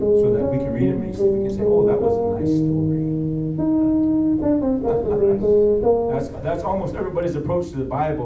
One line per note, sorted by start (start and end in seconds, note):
0.00 0.39 G#3
0.39 0.79 C#4
0.79 1.18 F#3
1.18 1.58 G3
1.58 1.99 G#3
2.01 2.39 A#3
2.39 3.58 D#3
3.58 4.38 D#4
4.42 4.61 D4
4.61 4.81 C4
4.83 5.03 A#3
5.04 5.18 G#3
5.18 5.38 G3
5.41 5.81 G#3
5.83 6.23 A#3